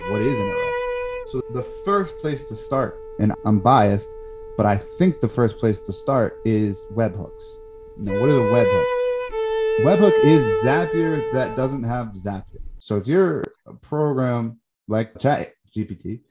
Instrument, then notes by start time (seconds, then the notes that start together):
violin
0.00 B4
1.23 A4
8.08 B4
9.30 A4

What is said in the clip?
what is an array so the first place to start, and I'm biased, but I think the first place to start is webhooks. Now, what is a webhook? Webhook is Zapier that doesn't have Zapier. So if you're a program like Chat GPT,